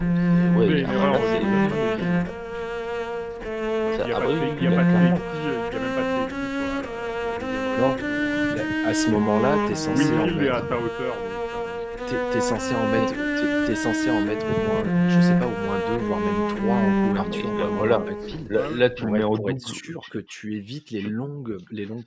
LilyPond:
\new Staff \with { instrumentName = "cello" } { \time 4/4 \tempo 4 = 105 f4. g8 a8 g8 a8 f8 | ais2 a4 ais4 | f4 ais4 c'4 cis'4 | ais4 c'4 d'4 dis'4 |
gis4 dis4 ais2~ | ais4 b4 c'4 d'4 | dis'4 a4 f4 ais4 | gis4 g4 gis2 | }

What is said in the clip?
c'est ouais, y une erreur là, au niveau de la oui, oui. stratégie. hein. Parce qu'il n'y a, ah pas bah de, oui, sa- il y a là, pas de clairement. safety, euh, il y a même pas de safety sur la, la deuxième Non. réception. euh. Là, à ce moment-là, tu es censé en Winfield est à mettre. sa hauteur, donc. euh, T'es, t'es censé en mettre, t'es, t'es censé en mettre au moins, je sais pas, au moins deux, voire même trois en couverture, Ah, là, vraiment voilà. backfield. Là, là, tu pour, mets pour être sûr que tu évites les longues, les longues